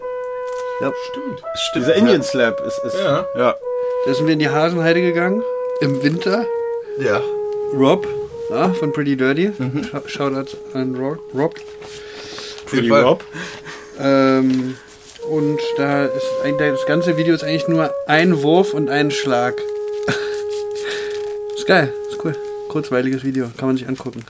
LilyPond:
\new Staff \with { instrumentName = "horn" } { \time 4/4 \tempo 4 = 83 b'2 e''8 dis''8 cis''4~ | cis''4 b'4 ais'8 b'4.~ | b'8 ais'4 gis'2 ais'8~ | ais'8 gis'2.~ gis'8~ |
gis'1~ | gis'4 ais'4 c''2 | cis''4 gis'2.~ | gis'1 | }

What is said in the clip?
Ja. Stimmt. Stimmt. Dieser Indian Slap ist, ist Ja. ja. Da sind wir in die Hasenheide gegangen. Im Winter. Ja. Rob ja, von Pretty Dirty. Sh- Shoutout an Rob. Rob. Pretty. Rob. Ähm, und da ist eigentlich das ganze Video ist eigentlich nur ein Wurf und ein Schlag. ist geil, ist cool. Kurzweiliges Video, kann man sich angucken.